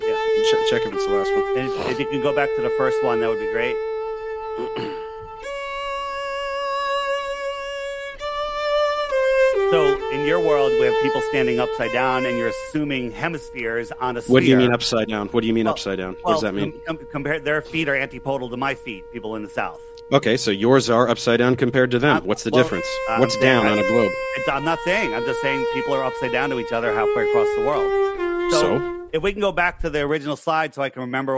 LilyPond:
\new Staff \with { instrumentName = "violin" } { \time 4/4 \tempo 4 = 66 a'4 g'4 a'2~ | a'2 cis''2~ | cis''4 d''4 c''8 g'8 a'4~ | a'4 c''4 ais'2~ |
ais'1~ | ais'1~ | ais'4 c''2 ais'4~ | ais'4. gis'4 g'8 f'4 | }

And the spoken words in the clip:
Yeah. Ch- check if it's the last one. And if, if you can go back to the first one, that would be great. So, in your world, we have people standing upside down, and you're assuming hemispheres on a sphere. What do you mean upside down? What do you mean Well- upside down? Well, what does that mean? com- com- compare their feet are antipodal to my feet. People in the south. Okay, so yours are upside down compared to them. Uh, What's the well, difference? I'm What's saying down I- on a globe? It, I'm not saying. I'm just saying people are upside down to each other halfway across the world. So, So, if we can go back to the original slide, so I can remember